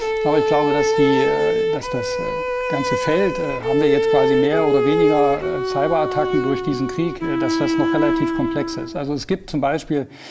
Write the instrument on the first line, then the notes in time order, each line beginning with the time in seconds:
violin
0.00 A4
1.81 B4
3.62 A4
4.50 G#4
5.40 F#4
7.19 E4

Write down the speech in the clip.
Aber ich glaube, dass die, dass das ganze Feld, äh, haben wir jetzt quasi mehr oder weniger äh, Cyberattacken durch diesen Krieg, äh, dass das noch relativ komplex ist. Also es gibt zum Beispiel